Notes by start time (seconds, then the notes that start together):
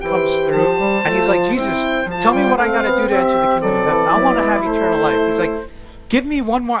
0.00 E3 G4 C5 G5
0.52 F3 A5
0.78 G3
1.04 A3 F4
1.29 F3
1.54 C4 E4 G5
2.05 F3 F4 A5
2.32 G3 G5
2.56 A3 C4 F5
2.84 B3
3.08 C4 G4 E5
3.61 F#3 A4 D5
3.87 E3
4.10 F#3 B3 E4
4.38 G#3
4.64 A3 C5